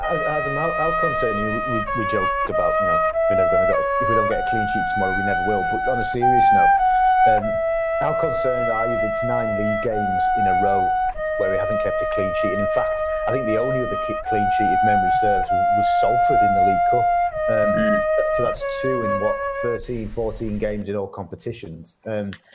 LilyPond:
\new Staff \with { instrumentName = "flute" } { \time 4/4 \tempo 4 = 97 dis''2. cis''4 | dis''4 e''4 cis''4 fis''4~ | fis''2 g''4 fis''4 | e''1 |
fis''2 dis''2~ | dis''2. fis''4~ | fis''4 f''2. | dis''2 cis''2 | }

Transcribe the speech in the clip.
Adam, how, how concerned you? We, we joked about, you know, we're never going to get if we don't get a clean sheet tomorrow, we never will. But on a serious note, um, how concerned are you that it's nine league games in a row where we haven't kept a clean sheet? And in fact, I think the only other clean sheet, if memory serves, was, was Salford in the League Cup. Um, mm. So that's two in what 13, 14 games in all competitions, um,